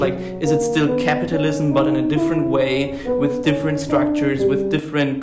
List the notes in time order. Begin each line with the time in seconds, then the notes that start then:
0.00 F#3
0.43 A#3
0.86 B3
1.30 C#4
1.71 D#4
2.15 E4
2.58 C#4
3.05 B3
3.44 C#4
3.89 D4
4.38 G3